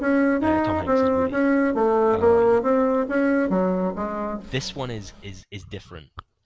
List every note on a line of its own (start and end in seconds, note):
0.00 0.40 C#4
0.40 0.84 D#4
0.86 1.30 C4
1.31 1.74 C#4
1.74 2.18 A3
2.20 2.62 A#3
2.62 3.06 C4
3.08 3.49 C#4
3.49 3.93 F#3
3.95 4.39 G#3